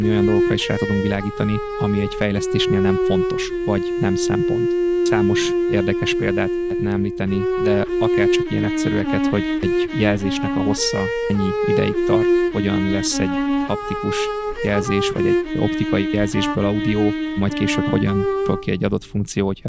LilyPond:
\new Staff \with { instrumentName = "viola" } { \time 4/4 \tempo 4 = 103 f'4 ais'4 gis'2 | fis'2 f'2~ | f'1~ | f'8 fis'4 f'4 dis'4 cis'8 |
dis'8 f'8 dis'8 cis'4 ais'4 gis'8~ | gis'8 f'4 dis'4 cis'4 gis'8~ | gis'4 ais'16 gis'16 g'8 f'8 dis'4. | d'8 dis'4. d'4 g'4 | }